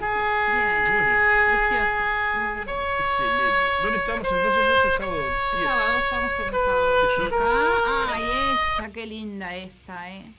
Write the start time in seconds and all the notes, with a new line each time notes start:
0.00 G#4
2.66 C#5
4.23 C5
5.00 C#5
6.52 B4
7.30 A#4
8.07 D#5